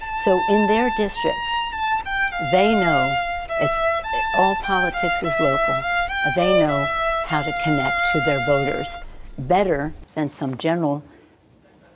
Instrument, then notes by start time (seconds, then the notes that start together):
violin
0.00 A5
1.15 A#5
1.72 A5
2.05 G5
2.31 F5
3.48 E5
4.03 A5
4.63 G5
4.93 F5
5.24 E5
5.81 F5
6.08 G5
6.38 D5
6.68 E5
7.28 F5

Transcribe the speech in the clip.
So in their districts, they know it's all politics is local. They know how to connect to their voters better than some general